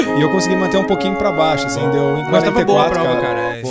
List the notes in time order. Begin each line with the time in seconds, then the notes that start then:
0.00 C4 D#4 G#4 D#5
0.89 C#4 F5
1.77 A#3 A#4 F#5
2.22 F#4
2.65 B3 B4 G#5
3.08 C#4 F4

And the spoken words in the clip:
E eu consegui manter um pouquinho pra baixo, assim, Bom. deu em Mas 44, tava boa a prova, cara. cara. É.